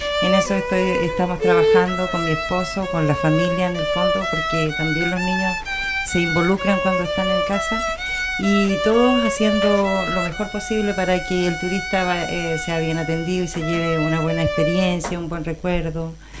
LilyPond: \new Staff \with { instrumentName = "violin" } { \time 4/4 \tempo 4 = 128 d''4 b'2 a'4 | e''2 cis''2 | d''4 e''4 fis''4 a''4 | g''4 fis''4 cis''4 d''4 |
e''4 fis''4 e''8 d''8 cis''4 | d''4 e''4 fis''2~ | fis''1~ | fis''4 e''4. d''4. | }